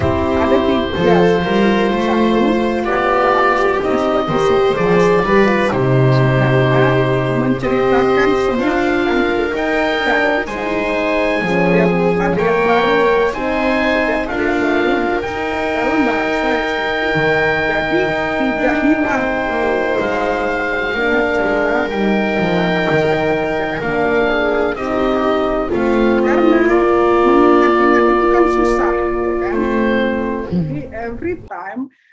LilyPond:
<<
  \new Staff \with { instrumentName = "oboe" } { \time 4/4 \tempo 4 = 63 c''2. d''4 | dis''4 d''4 c''2 | dis''4 f''4 g''4 gis''4~ | gis''4 g''4 gis''4 f''4 |
g''1~ | g''4 f''2 g''4~ | g''4 f''4 dis''4 f''8 dis''8 | d''2. c''4 | }
  \new Staff \with { instrumentName = "viola" } { \time 4/4 g'4 a'8 ais'8 c''4 g'4~ | g'8 c''4 b'8 g'2 | c''4. ais'4. c''4 | gis'4 cis''4 c''4 ais'4~ |
ais'1 | c''2 ais'2~ | ais'4. gis'8 g'4 f'4~ | f'1 | }
  \new Staff \with { instrumentName = "horn" } { \time 4/4 e'4 f'2. | dis'8 g'8 gis'8 g'16 f'16 dis'2 | g'4 f'4 dis'8 d'8 dis'4 | cis'8 c'16 cis'16 ais'4 dis'4 f'4 |
dis'1~ | dis'2 d'4 dis'4~ | dis'4 d'4 dis'4 c'4 | ais2. c'4 | }
  \new Staff \with { instrumentName = "double bass" } { \time 4/4 c'4 f8 g8 a4 b4 | c'8 dis8 f8 g8 c2 | c'4 d'4 dis'4 gis4 | f4 ais4 c'4 d'4 |
dis'2 dis4 dis'8 d'8 | c'8 ais8 gis4 ais8 gis8 g8 f8 | dis4 ais4 c'4 a4 | ais2. a4 | }
>>